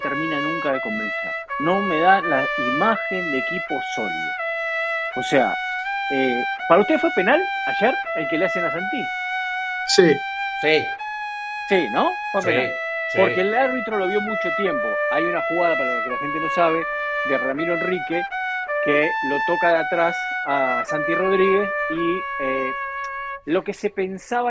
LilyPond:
\new Staff \with { instrumentName = "trumpet" } { \time 4/4 \tempo 4 = 82 cis''4 e''4 cis''4 d''4 | e''4 fis''4 e''4 fis''4 | g''4 fis''4 g''4 e''4 | fis''4. g''4. gis''4~ |
gis''4 e''2 fis''8 e''8 | d''4 e''4 cis''4 d''4 | e''8 fis''16 g''16 fis''8 d''8 a''4 fis''4 | e''8 d''8 cis''8 d''8 cis''2 | }